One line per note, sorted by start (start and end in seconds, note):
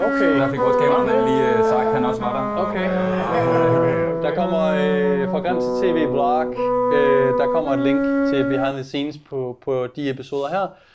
0.00 0.53 C#4
0.56 1.07 B3
1.07 2.16 A3
2.19 2.74 G#3
2.74 3.27 F#3
3.27 4.36 E3
4.36 5.45 F#3
5.45 6.55 B2
6.55 7.63 B3
7.63 8.71 C#4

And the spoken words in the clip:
Okay. Der fik vores kameramand lige øh, sagt, at han også var der. Okay. Og, øh, der kommer øh, fra Grim til TV vlog, øh, der kommer et link til behind the scenes på, på de episoder her.